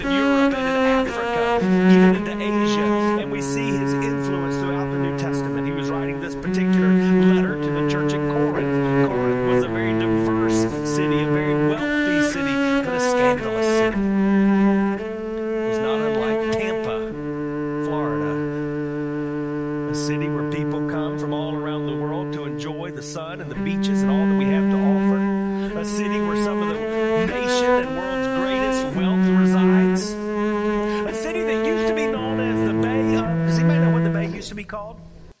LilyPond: \new Staff \with { instrumentName = "cello" } { \time 4/4 \tempo 4 = 56 cis'8 c'8 ais8 fis8 gis4 cis4~ | cis2 fis4 d4 | cis8 b,8 a,4 d4 d'8 cis'8 | b8 a8 g4 a2 |
d1~ | d2 g2 | gis4 a8 b8 c'4 fis4 | gis4 a4 a,4 e4 | }